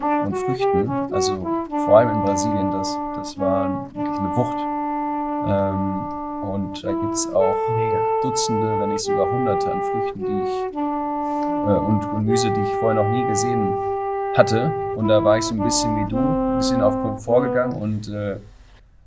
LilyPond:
\new Staff \with { instrumentName = "saxophone" } { \time 4/4 \tempo 4 = 108 d'8 fis'8 g'8 cis'8 fis'8 e'8 d'4~ | d'2 cis'4 d'4~ | d'1~ | d'16 e'4 a'2~ a'8.~ |
a'16 g'2 fis'4 d'8.~ | d'2 g'2~ | g'2. e'4 | d'4 c'2 b4 | }